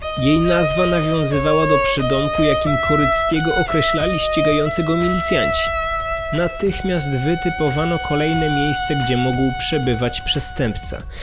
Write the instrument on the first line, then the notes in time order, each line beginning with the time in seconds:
violin
0.01 D#5
1.32 C#5
1.99 D#5
2.66 E5
3.35 F#5
3.67 E5
3.98 D#5
4.65 E5
6.68 F#5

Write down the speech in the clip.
Jej nazwa nawiązywała do przydomku, jakim Koryckiego określali ścigający go milicjanci. Natychmiast wytypowano kolejne miejsce, gdzie mógł przebywać przestępca.